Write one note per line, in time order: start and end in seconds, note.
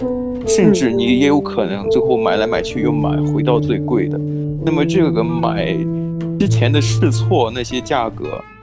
0.00 0.44 B3
0.44 0.89 A3
0.89 1.81 G3
1.82 2.74 A3
2.75 4.59 D3
4.61 6.45 E3
6.45 7.37 A2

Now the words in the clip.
甚至你也有可能最后买来买去又买回到最贵的。那么这个买之前的试错那些价格，